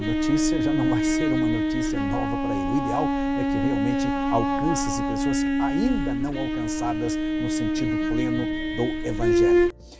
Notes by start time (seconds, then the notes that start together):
0.00 D#4
1.93 C#4
6.33 D#4
9.22 F4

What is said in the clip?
notícia já não vai ser uma notícia nova para ele. O ideal é que realmente alcance-se pessoas ainda não alcançadas no sentido pleno do Evangelho.